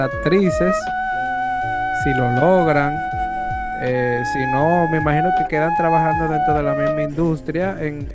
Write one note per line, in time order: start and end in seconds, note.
0.00 0.40 C#5
0.42 0.80 D#5
0.80 3.90 F#5
3.91 5.07 G#5
5.07 5.47 F#5
5.52 6.29 G#5
6.29 6.59 F#5
6.61 7.11 D#5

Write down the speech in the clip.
actrices si lo logran. Eh, si no, me imagino que quedan trabajando dentro de la misma industria en,